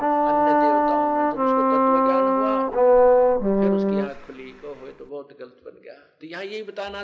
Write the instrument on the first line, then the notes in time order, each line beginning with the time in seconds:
trombone
0.00 D4
1.35 C4
2.73 B3
3.40 G3